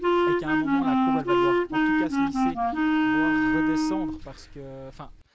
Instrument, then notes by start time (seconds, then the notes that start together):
clarinet
0.00 F4
0.43 D#4
0.63 C#4
0.80 C4
1.24 F4
1.70 D#4
2.08 C#4
2.31 C4
2.53 A#3
2.72 D#4